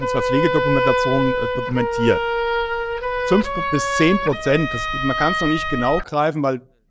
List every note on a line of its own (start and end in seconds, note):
0.00 1.71 B4
1.74 3.01 A#4
3.01 3.44 B4
3.44 4.29 C#5
4.31 6.03 D#5